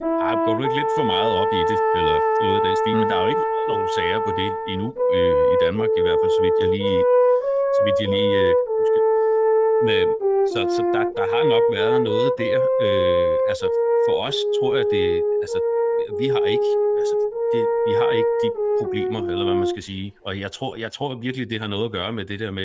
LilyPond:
\new Staff \with { instrumentName = "horn" } { \time 4/4 \tempo 4 = 97 e'4 a'2.~ | a'1 | b'4~ b'16 a'4.~ a'16 b'4 | cis''4 b'4 a'2~ |
a'8 g'8 f'4 ais'4 a'8 b'8 | c''2 ais'4 gis'4~ | gis'4 ais'4 gis'2 | ais'2 gis'8 fis'8 f'4 | }